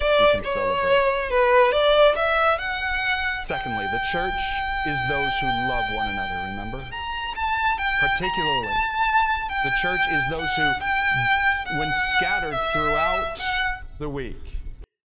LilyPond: \new Staff \with { instrumentName = "violin" } { \time 4/4 \tempo 4 = 139 d''4 cis''2 b'4 | d''4 e''4 fis''2 | g''1~ | g''1 |
ais''4 a''4 g''4 ais''4 | a''2 g''2 | fis''4 g''2 fis''4~ | fis''4 e''2 fis''4 | }